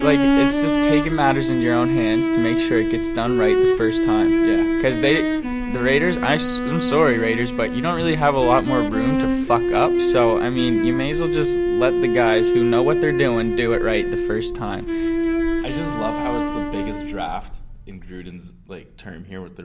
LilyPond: \new Staff \with { instrumentName = "viola" } { \time 4/4 \tempo 4 = 111 cis'4 d'4 e'2~ | e'2 fis'4 e'4~ | e'4 dis'4 b2~ | b2.~ b8 e'8 |
d'8 c'4 f'2 e'8~ | e'8 f'2.~ f'8~ | f'2.~ f'8 e'8~ | e'4 d'2. | }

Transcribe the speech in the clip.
Like it's just taking matters into your own hands to make sure it gets done right the first time. Yeah. Because they, the Raiders, I, I'm sorry, Raiders, but you don't really have a lot more room to fuck up. So, I mean, you may as well just let the guys who know what they're doing do it right the first time. I just love how it's the biggest draft in Gruden's like term here with the